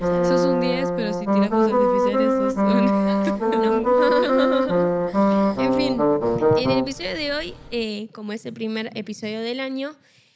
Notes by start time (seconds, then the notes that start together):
0.00 F3
1.25 G3
1.50 A3
1.69 B3
2.11 C4
2.55 G3
3.39 A3
3.83 B3
4.26 C4
4.68 F3
5.12 G3
5.54 C3
5.97 D3
6.20 A#2
6.39 D#3
6.64 C3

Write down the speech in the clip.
Sara. Sos un 10, pero si tiras fuegos artificiales sos un... Uno. en fin, en el episodio de hoy, eh, como es el primer episodio del año,